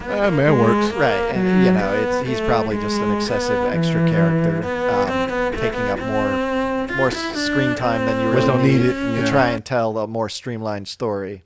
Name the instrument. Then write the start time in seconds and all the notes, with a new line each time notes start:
cello
0.00 B3
0.24 A#3
0.45 G#3
0.90 A#3
1.34 F#3
1.80 B3
2.26 A3
2.72 G#3
3.28 B3
3.72 E3
4.63 B3
5.08 C4
5.29 B3
5.55 A3
5.73 B3
6.00 C4
6.88 F4
7.14 E4
7.33 D4
7.80 C4
8.69 C#4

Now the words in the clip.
Ah, man, works. Right, and you know, it's he's probably just an excessive extra character, um, taking up more more screen time than you Which really don't need, need it, yeah. to try and tell a more streamlined story.